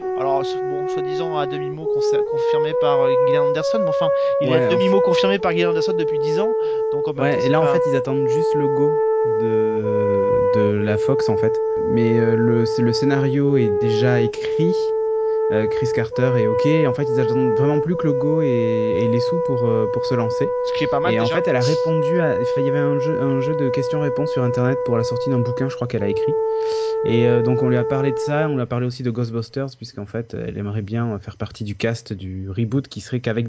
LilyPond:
\new Staff \with { instrumentName = "horn" } { \time 4/4 \tempo 4 = 67 fis'2 gis'8 ais'8 b'4 | cis''4 b'4 a'2 | b'4 a'2 b'4 | a'2. gis'4 |
a'2 b'4 a'4 | b'1~ | b'1~ | b'4 a'2. | }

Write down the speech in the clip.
alors bon, soi-disant à demi mot confirmé par euh, Gillian Anderson, mais enfin il est à demi mot confirmé par Gillian Anderson depuis 10 ans. Donc en même Ouais, et là en fait ils attendent juste le go de de la Fox en fait. Mais euh, le le scénario est déjà écrit. Euh, Chris Carter est ok. En fait ils attendent vraiment plus que le go et, et les sous pour euh, pour se lancer. ce qui est pas mal et en fait elle a répondu à. il y avait un jeu un jeu de questions-réponses sur internet pour la sortie d'un bouquin je crois qu'elle a écrit. Et euh, donc on lui a parlé de ça, on lui a parlé aussi de Ghostbusters puisqu'en fait elle aimerait bien faire partie du cast du reboot qui serait qu'avec